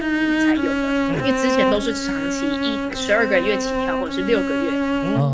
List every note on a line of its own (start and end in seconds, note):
0.00 0.56 D#4
0.56 1.14 C#4
1.20 1.75 C4
1.75 2.91 C#4
2.93 4.06 C4
4.06 5.20 C#4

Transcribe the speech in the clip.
一年才有的，因为之前都是长期一十二个月起跳，或者是六个月，嗯，